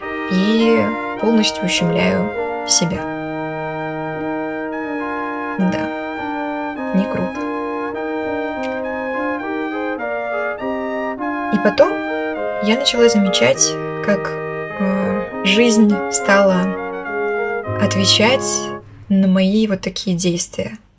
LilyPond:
<<
  \new Staff \with { instrumentName = "trumpet" } { \time 4/4 \tempo 4 = 102 dis''4 f''4 g''4 f''4~ | f''4 g''2. | gis''4. g''2 gis''8~ | gis''4. g''4. gis''4 |
g''4 f''4 ais''4 gis''4 | g''4 f''2 dis''4~ | dis''2. f''4 | dis''8 f''16 fis''16 f''4 dis''4 cis''4 | }
  \new Staff \with { instrumentName = "horn" } { \time 4/4 ais'2. c''4 | ais'1~ | ais'2.~ ais'8 c''8~ | c''8 ais'2 c''4. |
ais'8 c''8 d''4 dis''4 f''4 | dis''2 d''4 ais'4~ | ais'4 c''4 gis'2 | ais'4 gis'4 fis'8 f'4. | }
  \new Staff \with { instrumentName = "trombone" } { \time 4/4 g'4 f'4 dis'2 | d'4 dis'2.~ | dis'8 f'4 dis'4 d'4 dis'8~ | dis'8 f'4 dis'2 f'8 |
g'8 gis'8 ais'8 gis'8 g'4 f'4 | g'8 ais'8 c''4 ais'8 gis'8 g'4~ | g'4 gis'4 dis'4 cis'8 c'8 | cis'4. ais8 c'4 gis4 | }
  \new Staff \with { instrumentName = "tuba" } { \time 4/4 dis'4 d'4 dis'4 gis4 | ais4 dis2 dis'4~ | dis'16 d'4~ d'16 dis'4 d'4 c'8~ | c'8 d'4 dis'8 d'8 c'4 d'8 |
dis'4 ais4 c'4 d'4 | dis'4 gis4 ais4 dis4~ | dis4 gis8 ais8 c'8 gis8 cis'4 | fis4 gis4 gis,4 cis4 | }
>>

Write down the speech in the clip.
и полностью ущемляю себя. Да, не круто. И потом я начала замечать, как э, жизнь стала отвечать на мои вот такие действия,